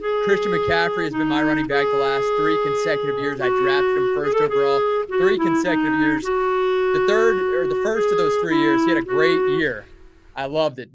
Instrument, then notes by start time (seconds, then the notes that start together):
clarinet
0.00 G#4
1.10 D#4
1.68 G#4
3.38 F#4
4.21 G#4
4.33 A4
4.48 G#4
5.08 F#4
5.36 E4
5.63 D#4
6.22 F#4
7.92 G#4
8.47 E4
9.05 F#4